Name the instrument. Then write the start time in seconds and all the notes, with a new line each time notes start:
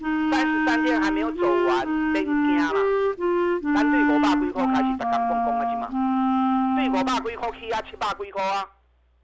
clarinet
0.00 D#4
1.35 F4
1.81 D#4
2.23 D4
2.68 G4
3.17 F4
3.60 D4
4.53 C4
4.98 A#3
5.89 C4